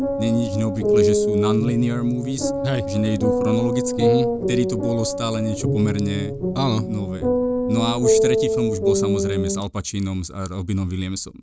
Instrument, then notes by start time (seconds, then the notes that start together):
tuba
0.00 C#4
0.81 G#3
1.59 C#3
2.40 C#4
3.21 B3
3.99 A#3
4.41 F#3
4.79 C#4
5.62 C#3
6.41 F#3
7.21 B3
8.01 A3
8.81 G3